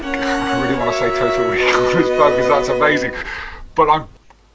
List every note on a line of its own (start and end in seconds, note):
0.00 1.58 A#3
0.00 0.79 C#4
0.00 1.59 C#5
0.00 0.79 F#5
0.79 3.16 F#4
0.79 1.57 E5
1.57 3.16 B3
1.57 3.17 B4
1.57 3.15 D#5